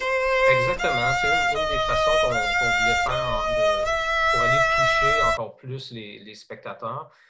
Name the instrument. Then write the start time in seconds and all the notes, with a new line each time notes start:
violin
0.00 C5
0.78 F5
1.55 D#5
2.31 F5
3.09 D#5
3.85 E5